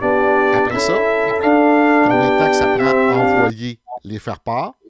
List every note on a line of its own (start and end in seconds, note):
0.00 0.71 B3
0.00 0.70 D4
0.00 0.70 G4
0.00 0.70 D5
0.70 1.42 C#4
0.70 1.41 E4
0.70 2.09 A4
0.70 1.40 E5
1.41 2.79 D4
1.41 2.11 D4
1.41 2.09 F5
2.09 2.79 B3
2.09 3.48 G4
2.09 2.79 G5
2.79 3.49 C4
2.79 3.14 C4
2.79 3.14 E5
3.15 3.50 D4
3.15 3.49 F5